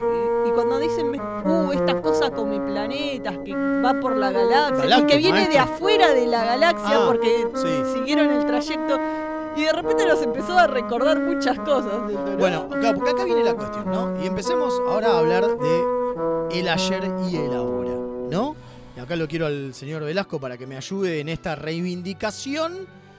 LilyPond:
\new Staff \with { instrumentName = "bassoon" } { \time 4/4 \tempo 4 = 104 ais2 gis8 fis8 f8 dis8 | cis2 cis'4 c'8 ais8 | c'8 d'8 dis'4 dis4 gis4 | ais4 c'4 d'4 dis'4~ |
dis'4 dis4 gis4 cis'4 | gis4 cis4 cis'8 b8 ais8 gis8 | fis4 b4 ais4 b4 | e4 fis4 b,2 | }